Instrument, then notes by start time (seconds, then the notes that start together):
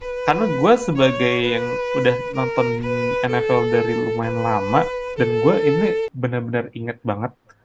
violin
0.01 B4
0.95 C#5
1.41 B4
2.33 A#4
2.82 B4
3.27 A4
4.22 B4
5.15 A4